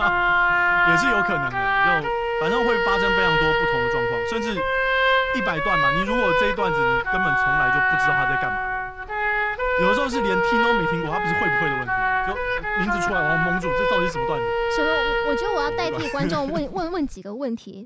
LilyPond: \new Staff \with { instrumentName = "oboe" } { \time 4/4 \tempo 4 = 119 f'2. g'4 | ais'1~ | ais'4 c''2 cis''4 | b'4 ais'4 fis'2~ |
fis'2 gis'4 b'4 | ais'2 gis'4. fis'8~ | fis'8 b'8 gis'8 f'8 fis'4 b'4 | ais'1 | }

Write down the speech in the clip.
也是有可能的。就反正会发生非常多不同的状况，甚至一百段嘛，你如果这一段子你根本从来就不知道他在干嘛的。有的时候是连听都没听过，他不是会不会的问题，就名字出来，我蒙住，这到底是什么段子？什么？我我觉得我要代替观众问 问问几个问题。